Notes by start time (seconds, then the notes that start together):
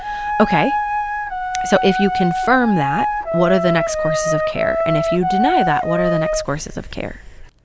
0.00 G#5
1.28 F#5
2.59 G#5
3.24 E5
3.87 D#5
4.53 E5
5.18 F#5
5.81 D#5